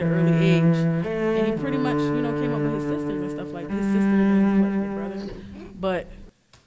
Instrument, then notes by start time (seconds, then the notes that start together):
cello
0.00 E3
1.03 A3
1.56 D3
3.68 G3